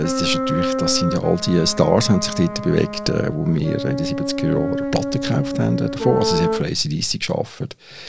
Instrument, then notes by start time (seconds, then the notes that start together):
bassoon
0.00 C4
1.21 G#3
3.60 C#4
5.98 A3